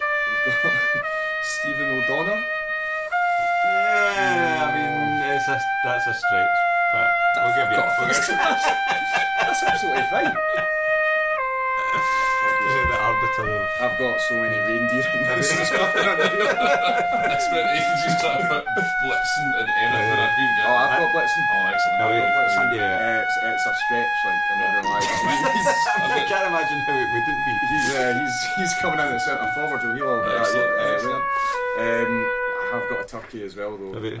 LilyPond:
\new Staff \with { instrumentName = "trumpet" } { \time 4/4 \tempo 4 = 58 d''4 dis''2 f''4 | g''2 f''2 | g''2 dis''4 c''4~ | c''4 dis''2. |
f''2 fis''4 gis''4~ | gis''4 f''4 fis''4 gis''4 | ais''4 gis''2 fis''4~ | fis''4 d''4 cis''8 b'4. | }